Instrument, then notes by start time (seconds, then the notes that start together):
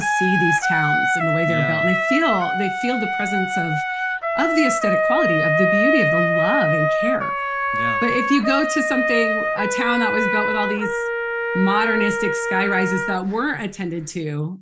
trumpet
0.00 G#5
0.61 F#5
1.19 E5
2.41 F#5
4.21 E5
4.81 D#5
7.19 C#5
8.43 D#5
9.57 B4
10.81 A#4